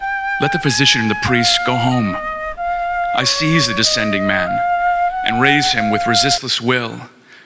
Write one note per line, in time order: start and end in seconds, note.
0.00 0.63 G5
0.63 1.26 G#5
1.26 1.90 F5
1.90 2.54 D#5
2.56 3.19 F5
3.19 3.83 C#5
3.83 4.46 D#5
4.46 5.09 F5
5.09 5.73 F#5
5.74 6.38 F5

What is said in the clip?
Let the physician and the priest go home. I seize the descending man and raise him with resistless will.